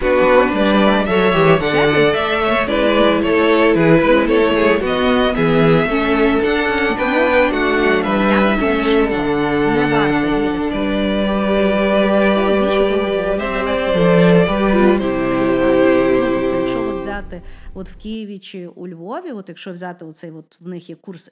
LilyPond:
<<
  \new Staff \with { instrumentName = "violin" } { \time 4/4 \tempo 4 = 112 b'4 d''4 e''4 fis''4 | e''4 d''4 cis''4 b'4 | cis''4 dis''4 e''2 | fis''4 g''4 fis''4 e''4~ |
e''4 fis''2. | d''1~ | d''4 e''8 d''2~ d''8 | c''1 | }
  \new Staff \with { instrumentName = "violin" } { \time 4/4 fis'4 b'4 cis''4 d''4~ | d''8 cis''8 b'4 a'4 gis'8 b'8 | a'8 gis'8 fis'4 gis'4 a'4~ | a'4 b'4 fis'4 b'4 |
a'1 | b'1~ | b'4 c''2 b'4 | g'1 | }
  \new Staff \with { instrumentName = "viola" } { \time 4/4 d'2 a'8 g'8 a'4~ | a'4 e'2.~ | e'4 b2 cis'4 | d'1 |
cis'4 d'2.~ | d'4 g'2.~ | g'2 a'4 g'8 f'8 | e'1 | }
  \new Staff \with { instrumentName = "cello" } { \time 4/4 b4 g4 fis8 e8 d4 | a4 gis4 a4 e8 gis8 | a4 b4 e4 a4 | d'8 cis'8 b4 a4 g4 |
a4 d2. | g1~ | g4 c'4 f4 g4 | c1 | }
>>